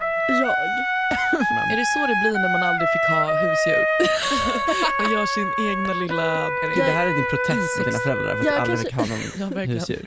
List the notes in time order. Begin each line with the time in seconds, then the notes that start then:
0.00 E5
0.44 F#5
1.38 G#5
2.33 F#5
2.78 E5
3.26 D#5
4.21 C#5
6.09 B4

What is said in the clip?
jag. Men, Är det så det blir när man aldrig fick ha husdjur? Man gör sin egna lilla... det här är din protest mot dina föräldrar för att du aldrig kanske- fick ha någon Ja, husdjur.